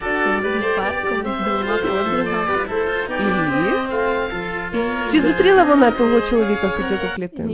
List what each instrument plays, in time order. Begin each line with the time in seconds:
0.00 tuba D4, cello F#4, oboe A4 D5
0.40 tuba G3, cello G4, oboe B4
0.60 tuba A3, oboe C5
0.81 tuba B3, oboe D5
1.02 tuba G3
1.24 tuba C4, oboe C5 E5
1.41 tuba B3
1.62 tuba A3, cello F4, oboe F5
1.83 tuba G3, cello G4, oboe E5
2.05 tuba F3, cello A4
2.25 oboe D5
2.47 tuba G3, cello G4, oboe B4
2.54 cello F4
2.66 tuba A3, cello E4, oboe A4 C5
2.86 cello F4
3.06 tuba B3, cello D#4, oboe G4 D5
3.31 cello D4
3.48 cello C4, tuba C4, oboe D#5
3.89 tuba A3, oboe F4 F5
4.29 tuba F3, cello F4, oboe A4
4.71 tuba A#3, oboe A#4 C#5
5.13 tuba F3, oboe G#4 C5
5.54 tuba C4, cello D#4, oboe D#5
5.76 oboe A#4
5.95 tuba G#3, cello G#4, oboe C5
6.34 tuba C#4, oboe C#5 F5
6.77 tuba C4, cello A#4, oboe F#5
6.98 tuba A#3